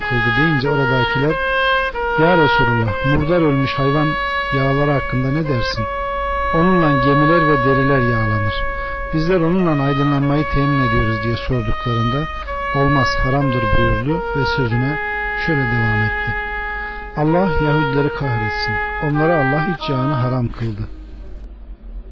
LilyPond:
\new Staff \with { instrumentName = "oboe" } { \time 4/4 \tempo 4 = 94 gis'4 ais'4 c''4 ais'4~ | ais'8 c''8 cis''2.~ | cis''8 c''8 cis''2.~ | cis''2. dis''4 |
cis''2 dis''4. cis''8~ | cis''4 c''4 ais'4 gis'4~ | gis'2. ais'4~ | ais'8 gis'4. g'4 dis'4 | }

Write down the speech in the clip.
kıldı deyince oradakiler Ya Resulullah murdar ölmüş hayvan yağları hakkında ne dersin? Onunla gemiler ve deriler yağlanır. Bizler onunla aydınlanmayı temin ediyoruz diye sorduklarında olmaz haramdır buyurdu ve sözüne şöyle devam etti. Allah Yahudileri kahretsin. Onlara Allah iç yağını haram kıldı.